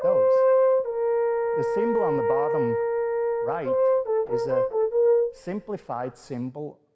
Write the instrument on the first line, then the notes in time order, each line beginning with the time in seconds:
horn
0.00 C5
0.84 A#4
3.63 C5
4.05 A4
4.29 A#4
4.49 C5
4.71 A4
4.91 A#4